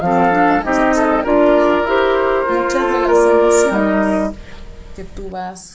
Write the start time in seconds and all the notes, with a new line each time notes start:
0.00 F3 C4 A4 F5
0.30 D4
0.62 C4 D#4 G4 D#5
0.95 A4
1.23 D4 F4 A#4 D5
1.83 E4 G4 C5
2.46 F4
2.78 A4
3.07 A#3 A#4 D5
3.69 G3 D#4 D#5